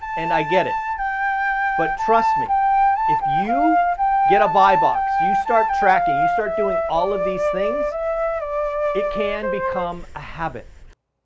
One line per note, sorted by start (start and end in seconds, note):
0.00 0.97 A5
0.97 1.97 G5
1.97 2.46 A5
2.47 2.95 G5
2.95 3.20 A5
3.21 3.45 G5
3.46 3.96 F5
3.97 4.44 G5
4.44 4.94 A5
4.94 5.43 G5
5.44 5.68 A5
5.68 5.92 G5
5.92 6.42 F5
6.42 6.92 E5
6.93 7.91 D5
7.91 8.40 E5
8.40 9.39 D5
9.41 9.91 C5